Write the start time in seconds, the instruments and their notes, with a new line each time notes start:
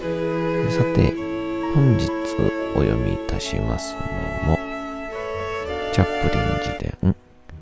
0.00 cello E3, viola E4, violin G#4 B4
1.14 cello A3, violin A4 C#5
3.41 viola C#4, violin E5
5.08 viola A4, violin C#5
5.65 cello D4, violin D5 F5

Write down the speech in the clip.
さて、本日お読みいたしますのも、チャップリン自伝